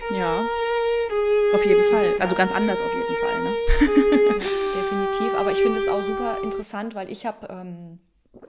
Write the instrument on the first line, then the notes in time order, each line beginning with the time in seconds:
violin
0.00 A#4
1.09 G#4
2.20 A#4
3.85 G#4
4.43 G4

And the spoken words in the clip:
Ja. Auf jeden Fall. Ja also ganz anders auf jeden Fall, ne? ja, definitiv. Aber ich finde es auch super interessant, weil ich habe, ähm,